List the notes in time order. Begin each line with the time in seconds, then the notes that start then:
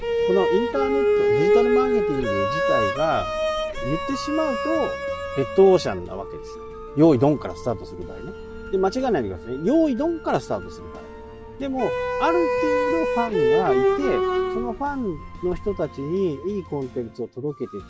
0.00 A#4
0.73 G#4
2.23 C#5
2.96 D#5
3.74 C#5
5.98 A4
11.79 B4
13.32 A4
13.66 G4
14.01 F#4